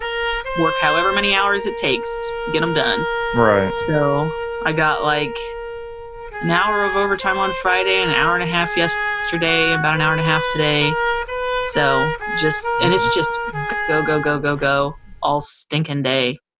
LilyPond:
\new Staff \with { instrumentName = "oboe" } { \time 4/4 \tempo 4 = 133 ais'4 c''2 ais'4~ | ais'1~ | ais'1~ | ais'2 gis'2 |
c''4 ais'2 gis'4~ | gis'4 fis'4 b'2 | ais'4 b'4 ais'4 gis'4 | ais'2 gis'2 | }